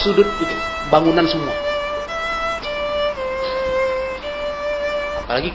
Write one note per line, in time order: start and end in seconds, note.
0.00 1.04 E5
1.05 2.07 D5
2.07 2.60 E5
2.63 3.14 D5
3.14 4.20 C5
4.22 5.25 D5